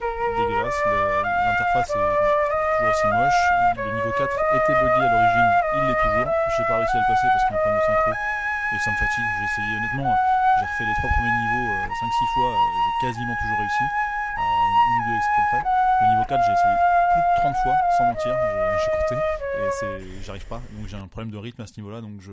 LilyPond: \new Staff \with { instrumentName = "flute" } { \time 4/4 \tempo 4 = 96 ais'4 d''4 f''4 d''4 | dis''4 f''4 cis''4 dis''4 | f''4 dis''4 e''4 fis''4 | dis''4 gis''2. |
fis''4 gis''2 ais''4~ | ais''4 gis''2 ais''4 | gis''4 fis''4 f''2 | fis''8 f''8 dis''2 cis''4 | }